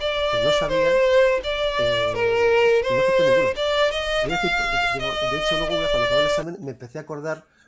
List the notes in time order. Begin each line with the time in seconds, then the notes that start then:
0.00 D5
0.69 C5
1.43 D5
2.14 A#4
2.82 C5
3.56 D5
3.91 D#5
4.29 F5
4.99 D#5
5.69 D5